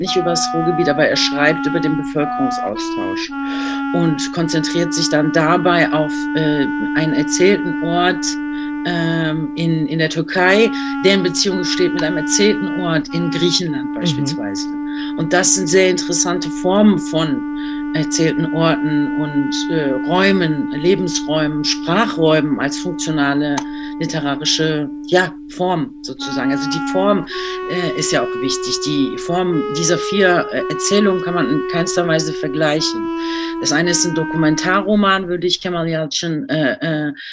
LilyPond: \new Staff \with { instrumentName = "clarinet" } { \time 4/4 \tempo 4 = 55 b4 cis'4 b8 e'8 cis'4 | d'1~ | d'4. cis'4 d'4. | cis'8 d'2.~ d'8~ |
d'1~ | d'1 | cis'4 fis'2 gis'4 | fis'2 e'4 dis'4 | }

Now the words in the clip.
nicht über das Ruhrgebiet, aber er schreibt über den Bevölkerungsaustausch und konzentriert sich dann dabei auf äh, einen erzählten Ort ähm, in, in der Türkei, der in Beziehung steht mit einem erzählten Ort in Griechenland mhm. beispielsweise. Mhm. Und das sind sehr interessante Formen von erzählten Orten und äh, Räumen, Lebensräumen, Sprachräumen als funktionale literarische ja, Form sozusagen. Also die Form äh, ist ja auch wichtig. Die Form dieser vier äh, Erzählungen kann man in keinster Weise vergleichen. Das eine ist ein Dokumentarroman, würde ich Kemal Yalcin äh, äh,